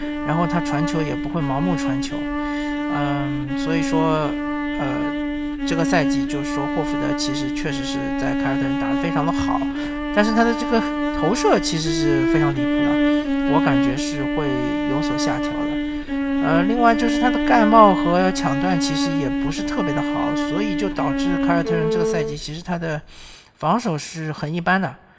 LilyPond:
\new Staff \with { instrumentName = "viola" } { \time 4/4 \tempo 4 = 86 d'2 cis'4 d'4~ | d'4 cis'4 d'2 | cis'4 d'2 cis'4~ | cis'2 d'2~ |
d'4 e'4 d'4 cis'4 | d'2. cis'4 | d'2 cis'2 | d'2 cis'4 a4 | }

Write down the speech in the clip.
然后他传球也不会盲目传球，嗯，所以说呃这个赛季就是说霍福德其实确实是在凯尔特人打得非常的好，但是他的这个投射其实是非常离谱的，我感觉是会有所下调的。呃，另外就是他的盖帽和抢断其实也不是特别的好，所以就导致凯尔特人这个赛季其实他的防守是很一般的，